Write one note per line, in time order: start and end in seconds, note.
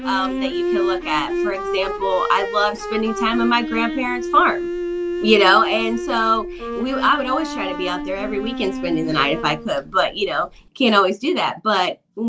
0.00 0.50 C4
0.50 1.01 F4
1.01 1.26 D#4
1.27 1.53 F4
1.54 1.80 G4
1.81 2.01 G#4
2.01 2.77 A#4
2.79 3.04 G#4
3.05 3.31 G4
3.31 3.54 F4
3.54 4.04 D#4
4.05 6.59 F4
6.59 6.85 A#3
6.87 7.12 C4
7.12 8.13 D4
8.16 9.15 C4
9.15 9.66 A#3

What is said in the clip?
Um, that you can look at. For example, I love spending time on my grandparents' farm you know and so we i would always try to be out there every weekend spending the night if i could but you know can't always do that but when